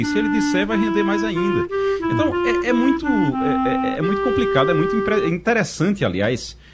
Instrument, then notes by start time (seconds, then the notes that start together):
clarinet
0.00 D4
0.68 E4
1.33 F4
1.69 G4
1.99 E4
2.30 F4
2.65 E4
3.01 D4
3.30 C4
4.00 G4